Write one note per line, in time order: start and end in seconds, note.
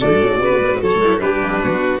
0.00 0.20 D4
0.00 1.01 F#4
0.00 0.39 A4
0.00 0.81 D5
0.20 0.40 C#4
0.40 0.80 B3
0.40 0.81 B4
0.81 1.22 F#3
0.81 1.20 A4
0.81 1.21 C#5
1.04 1.20 E4
1.20 1.64 G3
1.20 1.99 D4
1.20 1.61 G4
1.20 1.99 B4
1.62 1.99 B3
1.62 1.99 F#4